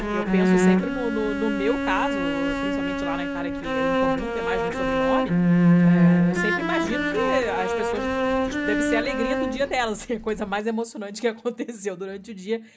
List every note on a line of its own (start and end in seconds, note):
0.00 0.26 G#3
0.26 0.79 F#3
0.79 3.63 C#4
3.64 4.18 C4
4.18 4.72 A#3
4.73 5.27 C4
5.28 6.35 F3
6.35 6.60 F4
6.60 6.87 E4
6.90 7.15 D4
7.15 7.42 C4
7.42 7.96 A#3
7.96 8.50 C4
8.51 9.05 D4
9.06 9.60 C4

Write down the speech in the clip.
Eu penso sempre no, no, no meu caso, principalmente lá na Itália, que é incomum ter mais de um sobrenome. É, eu sempre imagino que as pessoas, tipo, deve ser a alegria do dia delas. Assim, a coisa mais emocionante que aconteceu durante o dia